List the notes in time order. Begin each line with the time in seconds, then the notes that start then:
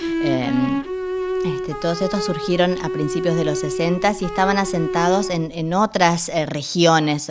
0.00 E4
0.40 C#4
0.84 F#4
1.70 G#4
2.52 F#4
4.22 G#4
4.61 F#4